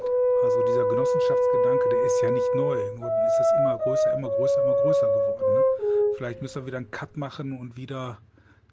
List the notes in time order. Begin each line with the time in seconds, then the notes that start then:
0.00 B4
3.01 E5
3.79 D#5
4.22 C#5
5.39 C5
5.79 G#4